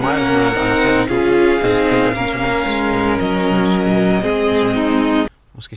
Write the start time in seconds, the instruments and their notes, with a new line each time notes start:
0.00 cello A#3, viola C#4, violin A#4 F#5
0.55 cello C4, viola D#4
1.07 cello C#4, viola F4, violin G#4 F5
1.60 cello C4, viola D#4
2.13 cello A#3, viola C#4, violin A#4
2.66 cello G#3
3.18 cello F#3, violin D#5
4.21 cello G#3, viola C4, violin G#4
4.75 violin D#4